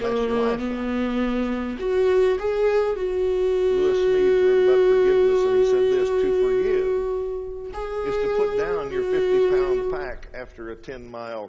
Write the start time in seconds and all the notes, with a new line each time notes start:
0.00 A#3
0.58 B3
1.79 F#4
2.39 G#4
2.96 F#4
7.73 G#4
8.90 F#4